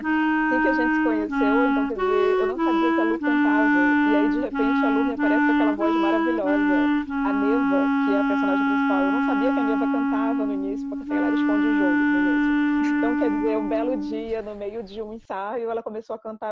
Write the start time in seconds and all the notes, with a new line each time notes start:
0.00 D#4
1.27 C#4
1.95 F#4
2.54 E4
3.19 D4
4.51 C#4
5.14 D4
5.76 E4
6.41 D4
7.06 C#4
11.06 D4